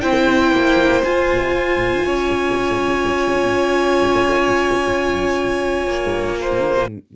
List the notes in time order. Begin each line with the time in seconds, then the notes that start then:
0.00 C4 E4 C5 G5
0.51 A#3
1.03 F4 G#5
2.05 C#4 C#5
5.87 A#3
6.40 C5